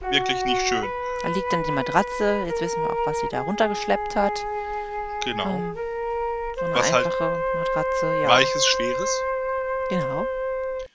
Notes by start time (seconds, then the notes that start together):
0.01 F#4
0.81 B4
2.48 A#4
3.31 G#4
5.75 A#4
6.56 C5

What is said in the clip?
Wirklich nicht schön. Da liegt dann die Matratze, jetzt wissen wir auch, was sie da runtergeschleppt hat. Genau. Ähm, So eine Was halt einfache Matratze, ja. Weiches, Schweres. Genau.